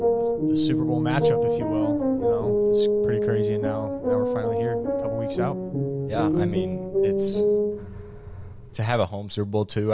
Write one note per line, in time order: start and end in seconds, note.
0.00 0.38 A#3
0.38 1.18 D#3
1.19 1.59 A#3
1.60 1.80 D#4
1.80 1.99 D4
1.99 2.19 C4
2.21 2.41 A#3
2.41 3.62 G#3
3.62 4.02 C#4
4.03 4.42 B3
4.42 4.82 A#3
4.84 5.34 C#4
5.35 5.72 F#3
5.72 6.12 C#3
6.14 6.32 D#3
6.32 6.52 F3
6.54 6.92 F#3
6.92 7.33 G3
7.33 7.73 G#3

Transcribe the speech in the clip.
this the Super Bowl matchup, if you will, you know, it's pretty crazy. And now now we're finally here, a couple weeks out. Yeah, I mean, it's to have a home Super Bowl too.